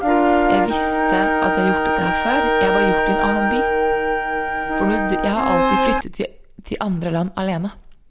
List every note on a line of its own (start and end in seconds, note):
0.00 0.68 D4
0.00 0.71 F4
0.00 0.67 F5
0.06 5.35 A#4
0.68 2.02 D#4
0.68 6.01 D#4
0.68 5.35 G5
2.02 4.67 D#3
4.67 5.34 D#4
5.35 6.01 C4
5.35 6.01 C5
5.35 6.01 G#5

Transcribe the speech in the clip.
Jeg visste at jeg har gjort dette her før. Jeg har bare gjort det i en annen by. For jeg har alltid flyttet til, andre land alene.